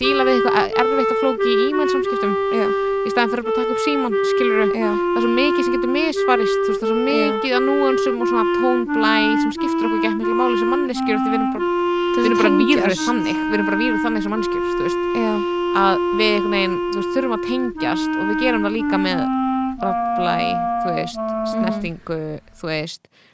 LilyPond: \new Staff \with { instrumentName = "clarinet" } { \time 4/4 \tempo 4 = 88 g'4 a'4 g'8 fis'8 g'4~ | g'4 a'4 g'4 f'4~ | f'4 g'4 a'4 g'4 | f'4 d'4 e'4 f'4 |
c'4 f'2 dis'4~ | dis'4 f'2.~ | f'2 dis'4. d'8 | c'4 ais2 a4 | }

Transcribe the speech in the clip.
díla við eitthvað erfitt og flóki í e-mail samskiptum Já, í staðan fyrir að bara taka upp síman, skilur já, það er svo mikið sem getur misfarist þú veist, það er svo mikið að núansum og svona tónblæ sem skiptur okkur gett miklu máli sem manneskjur því við erum bara, við erum að bara víruð þannig við erum bara víruð þannig sem manneskjur Já, að við einhvern veginn veist, þurfum að tengjast og við gerum það líka með rattblæ, þú veist snertingu, þú veist